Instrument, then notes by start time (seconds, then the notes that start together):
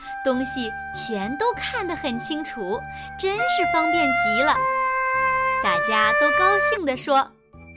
trumpet
0.00 G5
3.37 F5
4.54 C5
5.63 D5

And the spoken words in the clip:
东西全都看得很清楚，真是方便极了。大家都高兴地说